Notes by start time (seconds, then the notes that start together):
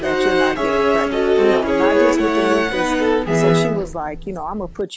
0.00 D#4 F#4 C5 F#5
0.55 C#4 G#4 C#5 E5
1.10 F#4 A4 D#5
1.36 C4
1.62 C#4 E4 G#4 C#5
1.92 B3
2.16 A3 C#5 F#5
2.71 B3 D#4 B4
2.99 A4
3.25 E3 B3 G#4 E5